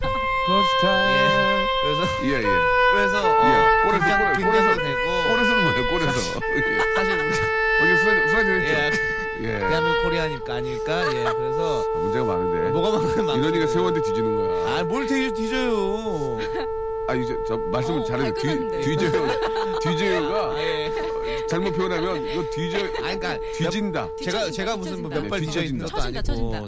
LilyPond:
\new Staff \with { instrumentName = "oboe" } { \time 4/4 \tempo 4 = 75 c''2. b'4 | a'4 g'8 a'8 b'2 | a'1 | ais'4 a'2.~ |
a'1~ | a'1~ | a'1~ | a'1 | }